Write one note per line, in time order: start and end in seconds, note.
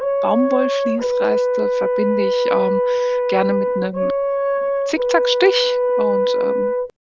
0.00 0.98 C#5
1.00 3.93 B4
3.93 4.91 C#5
4.95 6.90 B4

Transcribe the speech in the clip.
Baumwollfließreste verbinde ich ähm, gerne mit einem Zickzackstich und ähm,